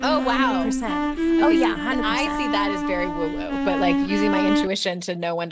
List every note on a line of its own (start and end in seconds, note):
0.00 0.86 C4
0.87 1.16 D4
1.17 1.75 E4
1.75 3.48 D4
3.48 4.07 C#4
4.09 4.67 D4